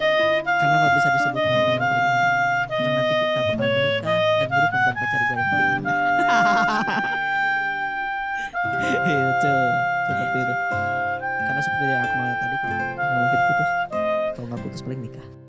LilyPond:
\new Staff \with { instrumentName = "clarinet" } { \time 4/4 \tempo 4 = 134 dis''4 f''2 dis''4 | f''2 dis''2 | cis''4 dis''4 f''8 fis''8 gis''4 | g''4 f''2 g''4~ |
g''2. f''4~ | f''1~ | f''4 g''2.~ | g''4 f''2 dis''4 | }